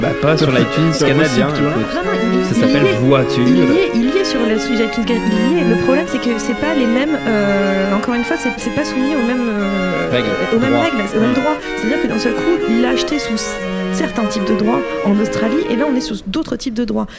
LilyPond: <<
  \new Staff \with { instrumentName = "violin" } { \time 4/4 \tempo 4 = 119 cis''8 dis''8 e''4 fis''4 e''8 dis''8 | e''4 dis''4 cis''2 | dis''4 f''4 ais''4 gis''4 | fis''2 f''2 |
g''4 gis''2 f''4 | fis''4 f''4 dis''8 f''8 fis''4 | gis''8 fis''8 f''8 dis''8 f''8 fis''8 dis''4~ | dis''4 cis''4 c''4 ais'4 | }
  \new Staff \with { instrumentName = "violin" } { \time 4/4 gis'4 cis''4 dis''4 cis''4~ | cis''4 c''4 gis'4 ais'4 | gis'2 ais'8 c''8 cis''4~ | cis''4 c''4 gis'2 |
ais'4 c''2 cis''4 | dis''4 cis''4 b'4 ais'4 | gis'2 cis''2 | c''4 ais'4 gis'2 | }
  \new Staff \with { instrumentName = "viola" } { \time 4/4 e'8 fis'8 gis'4 a'8 gis'4. | a'8 fis'8 dis'8 gis'16 fis'16 f'2 | dis'4 cis'4. dis'8 f'4 | dis'8 cis'8 dis'4 cis'2~ |
cis'4 dis'4 gis'2~ | gis'2. fis'8 f'8 | dis'4 f'4 ais'2 | gis'8 fis'8 f'8 dis'16 cis'16 dis'2 | }
  \new Staff \with { instrumentName = "cello" } { \time 4/4 cis'2 c'4 cis'4 | fis4 gis4 cis4 ais4 | c'4 cis'4 fis4 f8 fis8 | gis2 cis4 cis'8 c'8 |
ais4 gis2 cis'4 | c'4 cis'4 d'4 dis'4 | c'4 cis'8 c'8 ais8 gis8 fis4 | gis4 ais4 c'8 cis'8 dis'4 | }
>>